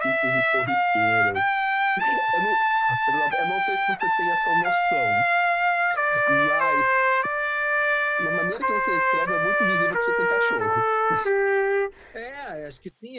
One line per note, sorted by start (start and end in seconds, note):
0.00 0.66 E5
0.67 1.32 F5
1.34 2.00 G5
2.00 3.31 A5
3.31 3.97 G5
3.99 4.64 A5
4.64 5.96 F5
5.96 6.60 D5
6.60 7.22 C5
7.22 8.54 D5
8.62 9.26 C5
9.26 9.92 D5
9.94 10.59 A#4
10.59 11.25 A4
11.25 11.91 G4